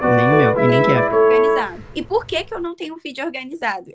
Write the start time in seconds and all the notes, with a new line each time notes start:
0.00 B3 F#4 B4 D5
0.28 A3
0.54 G#3 E4 E5
0.96 D5
1.11 A3 A4 C#5